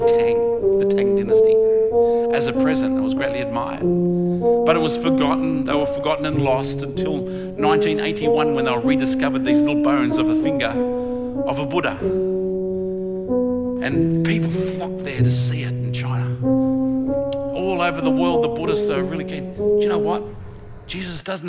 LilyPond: \new Staff \with { instrumentName = "tuba" } { \time 4/4 \tempo 4 = 95 ais4 g4 a4 ais4 | c'4 cis'4 f4 ais4 | c'4 cis'4 cis4 fis4 | gis4 ais4 c'4 d'4 |
dis'8 cis'8 b4 cis'4 fis4~ | fis4 b4 e4 fis4 | b,2 c'4 cis'4~ | cis'8 c'8 ais8 gis8 fis4 gis4 | }